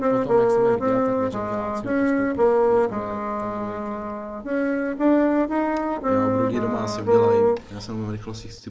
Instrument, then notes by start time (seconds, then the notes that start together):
bassoon
0.00 C4
0.28 A#3
0.79 C4
1.32 G#3
1.83 C#4
2.37 A#3
2.90 G#3
4.43 C#4
4.98 D4
5.49 D#4
6.02 C4
6.52 G#3
7.05 A#3